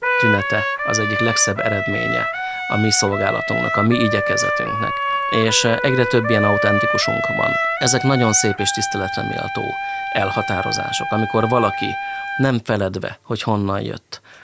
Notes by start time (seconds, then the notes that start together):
0.02 B4
0.38 C#5
0.78 D5
1.56 E5
2.33 F#5
3.11 E5
3.90 D5
4.65 C#5
5.47 B4
6.23 D5
7.01 E5
7.77 F#5
8.57 G5